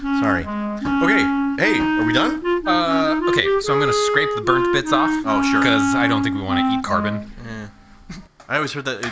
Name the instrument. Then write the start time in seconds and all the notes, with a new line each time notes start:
clarinet
0.00 C#4
0.42 G#3
0.81 C#4
1.59 D#4
2.41 F4
2.61 D#4
2.85 C#4
3.03 D#4
3.20 F4
3.42 G4
3.63 G#4
4.43 F4
4.81 D#4
5.23 C#4
6.45 C4
6.83 G#3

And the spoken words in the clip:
Sorry. Okay. Hey, are we done? Uh, okay, so I'm gonna scrape the burnt bits off. Oh, sure. Because I don't think we want to eat carbon. I always heard that.